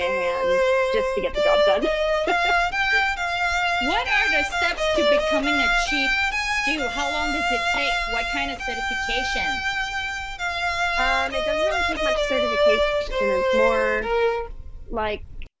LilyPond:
\new Staff \with { instrumentName = "violin" } { \time 4/4 \tempo 4 = 133 c''2. d''4 | dis''4 f''4 g''4 f''4~ | f''4 g''4 f''8 dis''8 d''8 dis''8 | f''4 g''4 gis''4 f''4~ |
f''2. g''4~ | g''2. f''4~ | f''4 dis''4 f''8 dis''8 d''4~ | d''4 c''2 ais'4 | }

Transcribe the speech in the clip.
a hand just to get the job done. what are the steps to becoming a chief stew? How long does it take? What kind of certification? Um, it doesn't really take much certification. It's more like